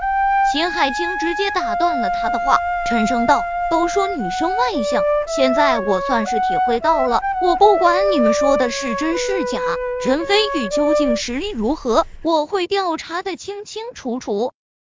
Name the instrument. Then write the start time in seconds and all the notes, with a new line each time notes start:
flute
0.00 G5
0.52 G#5
1.58 F5
4.17 F#5
4.72 D5
5.26 E5
5.74 C#5
6.25 F#5
6.81 E5
7.06 F#5
7.21 G5
7.33 F#5
7.60 E5
7.84 D5
8.62 C#5
9.12 B4
10.18 C#5
10.70 D5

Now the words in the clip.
秦海清直接打断了他的话，沉声道：“都说女生外向。”现在我算是体会到了，我不管你们说的是真是假，陈飞宇究竟实力如何，我会调查的清清楚楚。